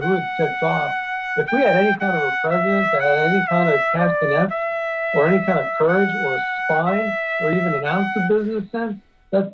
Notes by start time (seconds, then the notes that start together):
0.00 F#5
1.46 G5
1.99 F#5
2.50 E5
3.00 F#5
3.47 E5
3.98 D5
4.49 E5
5.87 F#5
6.85 E5
7.84 F#5